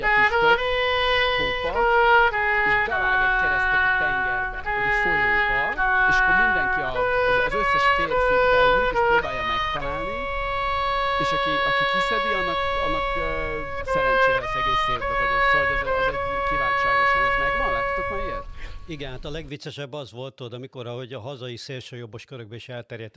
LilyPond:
\new Staff \with { instrumentName = "oboe" } { \time 4/4 \tempo 4 = 104 gis'8 ais'8 b'2 ais'4 | gis'4 fis'2. | gis'2 fis'2 | b'4 cis''4 b'4. ais'8 |
dis''4 cis''2.~ | cis''1 | c''4 dis''4 cis''4. c''8 | cis''1 | }